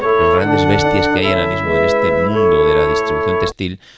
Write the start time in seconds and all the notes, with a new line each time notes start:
0.00 A3 E4 A4 C#5
0.41 D3 D4 F#5
0.83 D4
1.22 C#4 E4 E5
1.63 G#3 B4
2.32 A3 A4 C#5